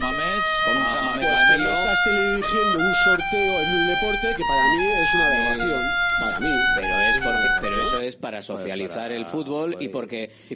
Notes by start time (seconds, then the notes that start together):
0.00 D#5
1.20 G5
1.58 F5
2.41 D#5
2.77 F5
3.18 G5
4.40 A#5
4.78 G#5
5.59 F5
6.40 F#5
6.81 G#5
7.20 F#5
7.62 D#5